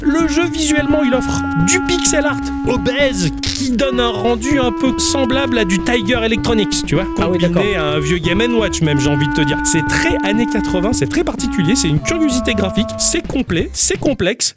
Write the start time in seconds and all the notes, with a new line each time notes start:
0.00 D4
0.62 C#4
3.77 F#4
4.39 E4
6.28 D4
6.88 E4
7.54 F#4
8.20 E4
8.81 D4
11.33 C#4
11.98 A3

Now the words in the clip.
Le jeu visuellement, il offre du pixel art obèse qui donne un rendu un peu semblable à du Tiger Electronics, tu vois Ah oui, Combiné à un vieux Game Watch même, j'ai envie de te dire. C'est très années 80, c'est très particulier, c'est une curiosité graphique, c'est complet, c'est complexe,